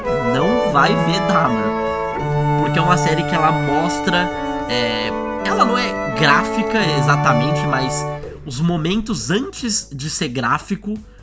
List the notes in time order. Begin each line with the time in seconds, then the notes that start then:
0.00 G#3 B3 B4 E5
0.38 F#3 A4 D5
0.71 E3 E4 G#4 C#5
1.09 D5
1.44 A3 A4 C#5
2.18 D3 D4 F#5
3.59 D4
4.33 C#4
4.67 B3 B4
5.04 A3
5.38 G3 E5
6.10 A3 C#4 A4
6.77 D3 F#4 D5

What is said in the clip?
Não vai ver Dahmer. Porque é uma série que ela mostra. É... Ela não é gráfica exatamente, mas os momentos antes de ser gráfico